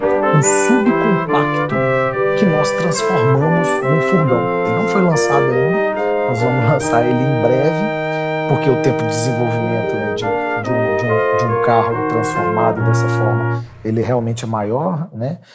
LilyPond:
<<
  \new Staff \with { instrumentName = "trumpet" } { \time 4/4 \tempo 4 = 141 g'8 a'8 b'4 c''4 d''4 | e''4 d''2 c''4 | d''4 e''4 f''2 | d''4 dis''4 f''2 |
g''1~ | g''1 | f''4 dis''2 cis''4 | c''2 ais'2 | }
  \new Staff \with { instrumentName = "horn" } { \time 4/4 d'4 g'2 a'8 b'8 | c''4 b'2 a'4 | g'2 a'2 | f'4 g'4 c''4 ais'4~ |
ais'1~ | ais'1~ | ais'8 gis'8 g'4 c''4 ais'4~ | ais'4 a'4 f'2 | }
  \new Staff \with { instrumentName = "trombone" } { \time 4/4 b8 c'8 d'4 e'4 f'4 | g'2. e'4 | d'4 c'2. | ais4. dis'4. d'4 |
dis'1~ | dis'1 | d'4 dis'4 f'2 | fis'4 f'8 dis'8 cis'2 | }
  \new Staff \with { instrumentName = "tuba" } { \time 4/4 g2 e4 d4 | c4 g2 a4 | b4 c'4 f2 | ais8 gis8 g4 gis4 ais4 |
dis1~ | dis2~ dis8 f8 g8 gis8 | ais4 c'8 ais8 a4 ais4 | dis4 f4 ais,2 | }
>>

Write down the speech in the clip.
um subcompacto que nós transformamos num furgão. Ele não foi lançado ainda, nós vamos lançar ele em breve porque o tempo de desenvolvimento né, de, de, um, de, um, de um carro transformado dessa forma ele realmente é maior, né?